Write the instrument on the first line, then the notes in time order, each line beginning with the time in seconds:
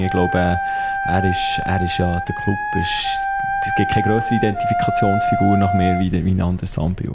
flute
0.00 G5
2.24 G#5
3.02 G5
4.53 F5